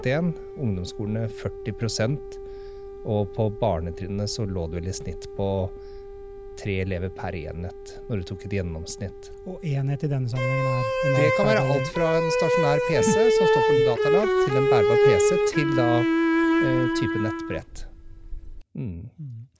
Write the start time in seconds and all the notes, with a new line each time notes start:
0.00 G4
10.35 C5
11.93 B4
12.93 A4
13.97 G#4
14.23 F#4
14.49 G#4
15.53 E4